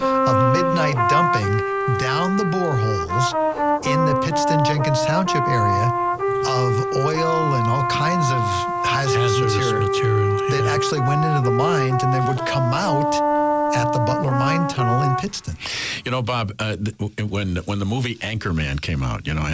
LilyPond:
\new Staff \with { instrumentName = "trombone" } { \time 4/4 \tempo 4 = 126 c'2 f'4 g'4~ | g'2~ g'8 f'8 dis'8 d'8 | c'4 d'4 dis'4 f'4~ | f'4 g'2 f'4~ |
f'2. g'4~ | g'2. fis'4 | g'4 fis'4 e'4 d'4~ | d'2 cis'4 fis'4 | }